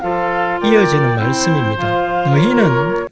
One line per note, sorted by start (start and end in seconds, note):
0.00 0.60 F3
0.00 1.16 F4
0.00 0.60 A4
0.00 0.58 F5
0.60 1.16 A#3
0.60 1.18 D5
0.60 1.77 G5
1.16 1.75 C4
1.16 1.74 E4
1.16 2.31 C5
1.76 2.49 F3
1.76 3.07 F4
1.76 2.35 F5
2.31 3.04 A#4
2.31 3.07 C#5
2.50 3.07 A#3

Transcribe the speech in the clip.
이어지는 말씀입니다. 너희는